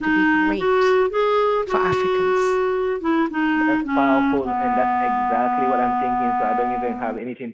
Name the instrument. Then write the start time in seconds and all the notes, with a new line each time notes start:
clarinet
0.00 D#4
0.57 F#4
1.10 G#4
1.67 F#4
3.01 E4
3.30 D#4
3.84 C#4
4.43 B3